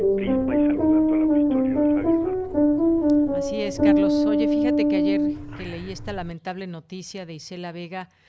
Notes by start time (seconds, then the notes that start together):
0.00 G3
0.26 C4
0.50 D4
0.78 D#4
1.28 D4
1.49 C4
1.75 D4
2.04 E4
2.24 F#4
2.54 D4
2.78 E4
3.01 D4
3.26 C#4
3.78 D4